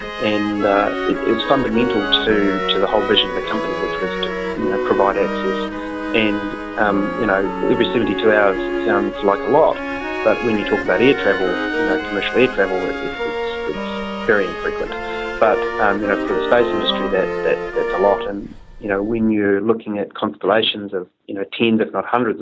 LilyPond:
<<
  \new Staff \with { instrumentName = "oboe" } { \time 4/4 \tempo 4 = 105 dis''4 e''8 dis''8 cis''4 fis''4 | e''4 dis''8 cis''2~ cis''8 | b'4 dis''4 b'2 | cis''4 a'4 gis'2 |
cis''4 gis''2 fis''4~ | fis''2 f''2 | dis''2 f''4 d''4 | dis''2. d''4 | }
  \new Staff \with { instrumentName = "viola" } { \time 4/4 c''4 cis''4 gis'4 fis'8 gis'8 | ais'4 b'2 ais'4 | fis'4 ais'4 gis'2~ | gis'4. fis'4. f'4 |
gis'4 cis''4. c''8 ais'4 | gis'8 ais'8 c''4 cis''2~ | cis''2 c''4 ais'4 | g'4 f'8 g'8 a'4 ais'4 | }
  \new Staff \with { instrumentName = "cello" } { \time 4/4 gis'4. fis'8 e'8 dis'8 cis'4 | fis'2 gis'4 fis'8 e'8 | dis'1 | cis'1~ |
cis'4 f'8 fis'8 gis'8 f'8 fis'8 f'8 | dis'4 gis'2 ais'4~ | ais'4 gis'4 f'2 | dis'8 d'8 c'4 f'2 | }
  \new Staff \with { instrumentName = "bassoon" } { \time 4/4 gis4 cis'4. b8 ais8 gis8 | fis4 b4 e4 fis4 | b,4 g4 gis2 | f4 fis4 cis2~ |
cis4 cis'8 dis'8 f'8 cis'8 dis'8 cis'8 | c'8 ais8 gis4 cis'4 ais4 | g4 gis4 a4 ais4 | c'8 ais8 a8 g8 f4 ais4 | }
>>